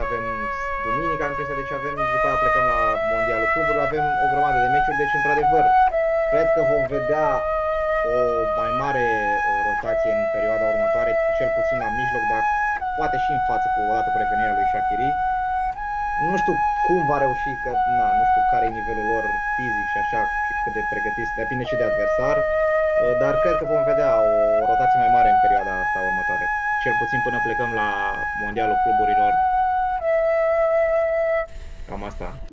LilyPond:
\new Staff \with { instrumentName = "flute" } { \time 4/4 \tempo 4 = 61 cis''2 dis''4 e''4 | fis''4 gis''8 fis''8 e''4 dis''4~ | dis''4 gis''4 e''2 | gis''4 fis''2. |
gis''2 fis''4 gis''4~ | gis''2 dis''2 | e''4 fis''4 gis''2~ | gis''4 fis''4. e''4. | }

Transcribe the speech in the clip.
avem duminica, am impresia, deci avem, după aia plecăm la Mondialul Cluburilor, avem o grămadă de meciuri, deci într-adevăr, cred că vom vedea o mai mare uh, rotație în perioada următoare, cel puțin la mijloc, dar poate și în față cu odată cu revenirea lui Shakiri. nu știu cum va reuși, că na, nu știu care e nivelul lor fizic și așa și cât de pregătiți, depinde și de adversar, uh, dar cred că vom vedea o, o rotație mai mare în perioada asta următoare. Cel puțin până plecăm la mondialul cluburilor. Cam asta,